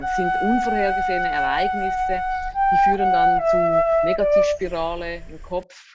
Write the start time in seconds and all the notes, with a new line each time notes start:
0.00 F#5
2.53 G5
2.96 F#5
3.38 E5
4.18 D5